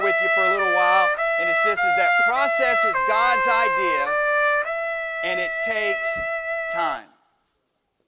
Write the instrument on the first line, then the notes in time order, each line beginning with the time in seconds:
trumpet
0.00 E5
0.57 D5
1.17 E5
1.76 F5
2.35 E5
2.93 C5
4.05 D5
4.65 E5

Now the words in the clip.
with you for a little while. And it's this is that process is God's idea and it takes time.